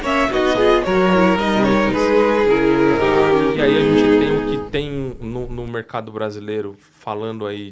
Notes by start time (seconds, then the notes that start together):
0.00 A#3 C#4 C#5 E5
0.29 B3 D#4 F#4 D#5
0.55 F4 G#4
0.84 F#3 F#4 A#4 C#5
1.13 E4
1.36 G3 D#4 D#5
1.63 C#5
1.92 G#3 G#4 B4
2.45 C#3 E4 A#4
2.99 D#3 D#4 G4
3.31 C#4
3.54 G#2 B3 D#4 G#4